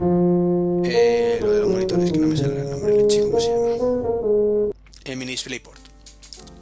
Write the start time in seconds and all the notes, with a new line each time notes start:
0.00 F3
0.93 A#3
1.40 G#3
1.65 F#3
1.91 F3
2.09 D#3
2.36 C#3
2.81 G#3
3.32 A#3
3.79 B3
4.03 A#3
4.22 G#3